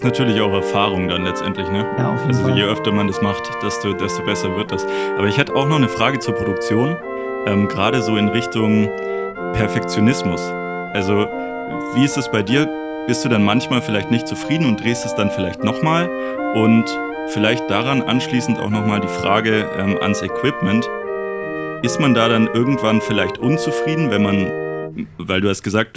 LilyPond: <<
  \new Staff \with { instrumentName = "trumpet" } { \time 4/4 \tempo 4 = 77 g'4. a'8 ais'4. c''8 | d''4 c''4 ais'4 c''4 | d''4 e''4 f''4 e''4 | f''1 |
g''1 | dis''4 f''4 g''2 | f''4 dis''4 d''4 dis''4 | d''4 c''4 d''4 dis''4 | }
  \new Staff \with { instrumentName = "horn" } { \time 4/4 d'2 g'4. a'8 | ais'4 a'4 g'4 f'4~ | f'4 g'4 f'4 g'4 | a'2 ais'2~ |
ais'2~ ais'8 c''8 d''4 | c''4. ais'2~ ais'8 | a'4 ais'8 c''8 ais'2 | c''8 ais'8 gis'8 g'8 f'4 g'4 | }
  \new Staff \with { instrumentName = "trombone" } { \time 4/4 ais4. c'8 d'4 dis'4 | f'4. dis'8 d'4 c'4 | ais4 c'2 ais4 | c'2 d'8 dis'8 f'8 d'8 |
dis'2. d'4 | g'4 f'4 dis'4. d'8 | c'4 g'4 f'4 g'4 | gis'4 dis'4 ais2 | }
  \new Staff \with { instrumentName = "tuba" } { \time 4/4 g2~ g8 f8 dis4 | ais4 f4 g4 a4 | ais2 a4 g4 | f2 ais8 c'8 d'8 ais8 |
dis'4 dis4 dis'4 b4 | c'4 d'4 dis'4 dis4 | f4 g8 a8 ais8 gis8 g8 dis8 | f8 g8 gis4 ais4 dis4 | }
>>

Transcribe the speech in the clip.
ist natürlich auch Erfahrung dann letztendlich, ne? Ja, auf jeden also, Fall. Also je öfter man das macht, desto, desto besser wird das. Aber ich hätte auch noch eine Frage zur Produktion, ähm, gerade so in Richtung Perfektionismus. Also wie ist es bei dir? Bist du dann manchmal vielleicht nicht zufrieden und drehst es dann vielleicht nochmal? Und vielleicht daran anschließend auch nochmal die Frage ähm, ans Equipment ist man da dann irgendwann vielleicht unzufrieden, wenn man, weil du hast gesagt,